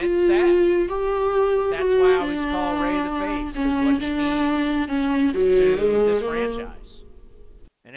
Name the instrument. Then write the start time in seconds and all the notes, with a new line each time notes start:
viola
0.00 F4
0.88 G4
1.78 F#4
2.19 D4
3.55 C#4
4.00 D4
4.88 C#4
5.34 F#3
5.77 G#3
6.21 A#3